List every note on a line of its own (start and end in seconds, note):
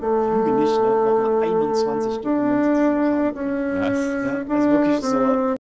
0.00 2.22 A3
2.22 3.33 D4
3.34 4.45 C#4
4.47 5.01 D4
5.01 5.57 C4